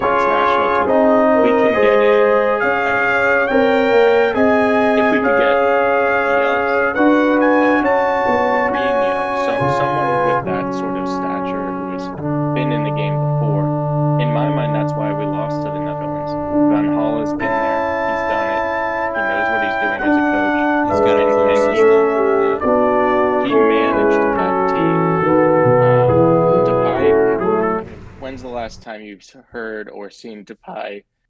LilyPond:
<<
  \new Staff \with { instrumentName = "trumpet" } { \time 4/4 \tempo 4 = 69 cis''4 dis''2 f''4 | g''4 gis''4 f''2 | fis''8 gis''8 a''4 gis''2 | fis''1~ |
fis''1 | a''2 g''4 fis''4 | e''2 d''4 cis''8 b'8 | a'2 gis'4 fis'8 gis'16 a'16 | }
  \new Staff \with { instrumentName = "horn" } { \time 4/4 gis'4. ais'8 c''4 cis''4~ | cis''4 dis''4 cis''2 | b'4 cis''2~ cis''8 b'8 | a'1~ |
a'1~ | a'1 | b'4 a'8 g'8 fis'4 e'4 | fis'2 e'2 | }
  \new Staff \with { instrumentName = "trombone" } { \time 4/4 f'4 dis'4 gis'2 | ais'4 gis'2. | fis'2. f'4 | cis'2 d'2~ |
d'1 | e'2. d'4~ | d'4 cis'4 d'4 cis'4~ | cis'4 b2 cis'8 a8 | }
  \new Staff \with { instrumentName = "tuba" } { \time 4/4 cis'4 c'4 gis4 cis'4 | c'8 ais8 c'4 cis'2 | d'4 cis'8 b8 cis'4 cis4 | fis2 d2~ |
d2. d'4 | cis'2. d'4 | gis4 a4 b4 a8 gis8 | fis8 e8 dis8 b,8 e8 fis8 a8 fis8 | }
>>